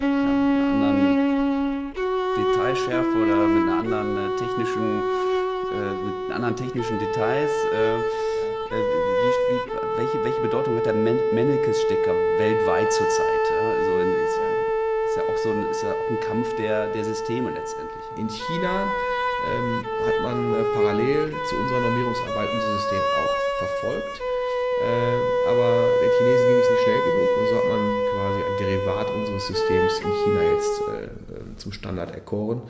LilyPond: \new Staff \with { instrumentName = "violin" } { \time 4/4 \tempo 4 = 62 cis'2 fis'4 e'4 | fis'2. a'4~ | a'4 b'4 a'2~ | a'1~ |
a'2. b'4~ | b'8 a'8 gis'4 b'4 cis''4~ | cis''4 b'2.~ | b'2~ b'8 a'8 gis'4 | }